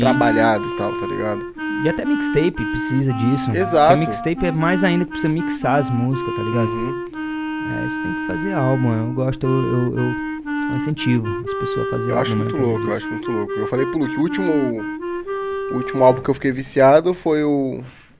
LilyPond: \new Staff \with { instrumentName = "clarinet" } { \time 4/4 \tempo 4 = 118 d'4 f'2 dis'4 | d'4 dis'4 c'4 ais4~ | ais8 c'8 d'4 dis'8 d'8 c'4 | f'2 dis'2~ |
dis'2~ dis'8 f'4 dis'8~ | dis'8 d'4 dis'8 f'8 g'4.~ | g'4 f'8 dis'8 f'8 g'8 f'8 dis'8 | d'4 dis'8 f'8 g'2 | }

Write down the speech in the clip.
trabalhado e tal, tá ligado? E até mixtape precisa disso. Exato. Porque mixtape é mais ainda que precisa mixar as músicas, tá ligado? Uhum. É, você tem que fazer álbum. Eu gosto, eu, eu, eu, eu incentivo as pessoas a fazer Eu acho muito louco, eu disco. acho muito louco. Eu falei pro Luke, o último, o último álbum que eu fiquei viciado foi o,